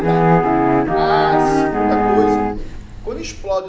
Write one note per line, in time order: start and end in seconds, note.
0.00 0.43 E3
0.00 0.86 B3
0.00 0.85 G#4
0.00 0.44 G#4
0.43 0.85 C#3
0.43 0.86 E4
0.86 1.72 D#3
0.86 1.28 A#3
0.86 2.55 D#4
0.86 1.72 G4
1.29 1.46 B3
1.46 1.67 C#4
1.70 2.56 G#2
1.70 2.55 B3
1.70 2.57 G#4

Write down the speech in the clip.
tá. A segunda coisa, quando explode